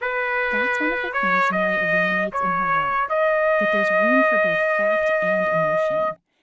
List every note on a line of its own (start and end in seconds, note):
0.01 1.13 B4
1.13 1.51 C#5
1.51 2.28 D#5
2.32 3.09 C#5
3.09 6.16 D#5